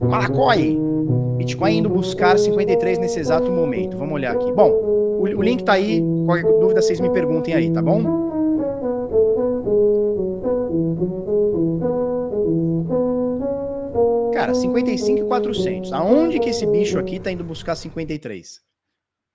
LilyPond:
\new Staff \with { instrumentName = "tuba" } { \time 4/4 \tempo 4 = 112 b,8 cis8 dis4 b,4 e8 fis8 | gis4 ais4 b4 fis4 | b8 a8 gis4 fis4 e4 | a4 b4 e4 e'8 dis'8 |
cis'8 b8 a8 b8 gis4 fis8 b8 | e8 fis8 gis8 e8 b4 gis16 e8. | b4 cis'4 ais4 b4 | gis4 fis4 b8 ais8 gis8 fis8 | }